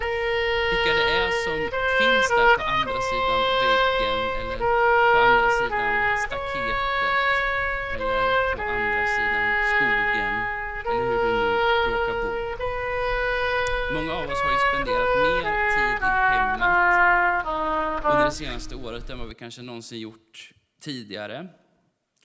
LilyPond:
\new Staff \with { instrumentName = "oboe" } { \time 4/4 \tempo 4 = 105 ais'2. c''4 | ais'8 dis''8 c''2. | ais'2 gis'4 cis''4~ | cis''2 c''4 gis'4~ |
gis'2. ais'4~ | ais'2 b'2~ | b'4 cis''4 b'4 gis'4 | fis'4 f'4. dis'4 d'8 | }